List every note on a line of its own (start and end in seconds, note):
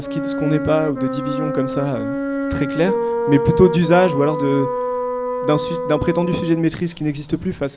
0.00 0.93 C#4
0.93 1.88 C4
1.90 2.84 C#4
2.84 3.79 A#3
3.80 6.65 B3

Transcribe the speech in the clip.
ce qu'on n'est pas, ou de division comme ça, euh, très claire, mais plutôt d'usage, ou alors d'un prétendu sujet de maîtrise qui n'existe plus face